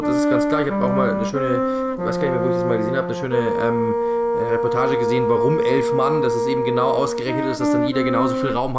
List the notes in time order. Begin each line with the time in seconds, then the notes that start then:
0.00 D4
0.68 G3
1.32 C4
1.97 F3
3.29 A#3
7.25 D#4
7.58 D4
7.91 C4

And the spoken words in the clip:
das ist ganz klar. Ich habe auch mal eine schöne, weiß gar nicht mehr, wo ich das mal gesehen habe, eine schöne ähm, äh, Reportage gesehen, warum elf Mann, dass es eben genau ausgerechnet ist, dass dann jeder genauso viel Raum